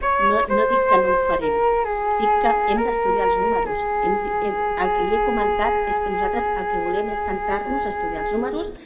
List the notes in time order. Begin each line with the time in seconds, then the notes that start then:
0.01 C#5
0.48 C5
1.41 A#4
1.85 G#4
2.77 A#4
3.65 G#4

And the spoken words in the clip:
no, no dic que no ho farem, dic que hem d'estudiar els números. Hem, di- eh, el que li he comentat és que nosaltres el que volem és sentar-nos a estudiar els números